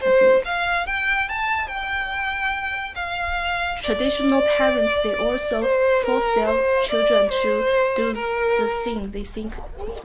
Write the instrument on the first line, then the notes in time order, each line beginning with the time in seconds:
violin
0.00 C5
0.45 F5
0.86 G5
1.29 A5
1.67 G5
2.95 F5
3.83 D5
5.61 C5
6.03 A#4
6.46 C5
6.89 D5
7.29 C5
8.14 A#4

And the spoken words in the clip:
I think. Traditional parents, they also force their children to do the thing they think is